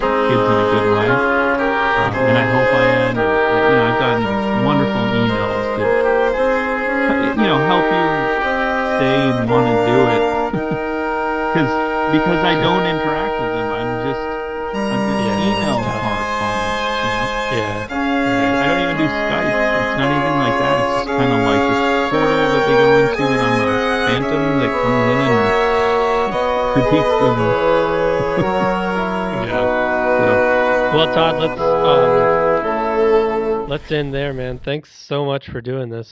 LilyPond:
<<
  \new Staff \with { instrumentName = "violin" } { \time 4/4 \tempo 4 = 57 gis'4. ais'8 c''4 ais'4~ | ais'4 c''2 ais'4 | dis''4 f''4 g''2~ | g''2 ais''4 gis''4~ |
gis''4 f''4 dis''4 cis''4 | f''4 g''4 gis''8 fis''8 e''4~ | e''4 dis''4 cis''2 | b'2 gis'4 a'4 | }
  \new Staff \with { instrumentName = "oboe" } { \time 4/4 dis'4 f'8 g'8 gis'4 g'4 | ais'4. gis'16 g'16 gis'4 g'4~ | g'4 ais'2.~ | ais'2. c''4~ |
c''4 gis'2. | cis''2 dis''4 cis''4~ | cis''4. b'4. ais'4 | fis'2 e'2 | }
  \new Staff \with { instrumentName = "trombone" } { \time 4/4 c'4 cis'4 dis'2~ | dis'1~ | dis'4 d'4 dis'2~ | dis'1~ |
dis'4 cis'4. c'8 f'4 | gis'4 ais'4 gis'2 | fis'4. gis'16 a'16 gis'4 fis'8 e'8 | dis'2 b4 a4 | }
  \new Staff \with { instrumentName = "bassoon" } { \time 4/4 gis4 cis4 c8 cis8 dis4 | g4 gis8 ais8 c'8 cis'8 dis'4 | c'4 ais4 dis'2~ | dis'2 g4 gis4~ |
gis4 cis'4 gis4 cis4 | cis'4 c'8 ais8 c'4 cis'8 b8 | ais4 b4 e4 fis4 | b,2 e4 cis4 | }
>>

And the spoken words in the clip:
kids in a good way um, mm-hmm. and i hope i am and i you know i've gotten wonderful emails that you know help you stay and want to do it because because I don't interact with them. I'm just I'm an yeah, email correspondent. You know. Yeah. Right. I don't even do Skype. It's not anything like that. It's just kind of like this portal that they go into, and I'm a phantom that comes in and critiques them. yeah. So. Well, Todd, let's um let's end there, man. Thanks so much for doing this.